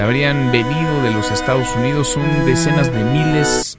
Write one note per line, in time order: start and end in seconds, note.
0.00 2.17 B3
0.00 2.19 D#4
0.00 3.26 B4
0.00 2.18 F#5
2.18 2.92 E3
2.18 2.92 E4
2.18 2.90 G#5
2.92 3.63 B2
2.92 3.63 D#4
2.92 3.63 F#5
3.29 3.63 A4